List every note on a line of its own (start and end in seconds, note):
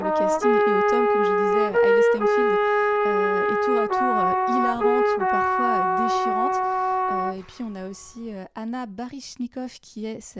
0.00 0.41 D#4
0.41 1.71 G#4
1.73 2.17 A#4
2.20 3.90 G#4
3.90 4.76 F#4
4.80 5.19 G#4
5.19 7.37 F#4